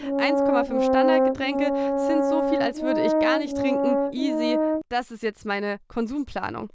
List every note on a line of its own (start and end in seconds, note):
0.00 0.66 C#4
0.66 1.35 C4
1.36 2.74 C#4
2.74 3.43 D#4
3.44 4.13 C#4
4.16 4.82 D#4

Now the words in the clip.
1,5 Standardgetränke sind so viel, als würde ich gar nicht trinken. Easy, das ist jetzt meine Konsumplanung.